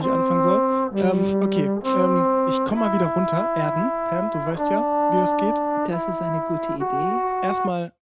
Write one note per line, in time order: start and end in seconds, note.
0.00 0.90 C4
0.90 1.81 G3
1.81 2.71 C4
2.72 4.54 E4
4.55 5.90 D4
5.90 6.79 E4
6.79 7.70 F#4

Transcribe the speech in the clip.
ich anfangen soll. Ähm, okay, ähm, ich komme mal wieder runter. Erden, Pam, du weißt ja, wie das geht. Das ist eine gute Idee. Erstmal,